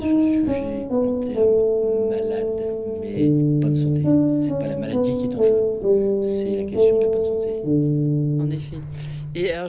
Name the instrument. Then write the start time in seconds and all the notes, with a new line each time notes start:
tuba
0.00 D#4
0.46 C#4
0.90 B3
1.34 A3
3.15 D3
4.03 D4
4.48 C#4
4.92 B3
5.36 A3
5.82 G3
6.74 A3
7.64 D3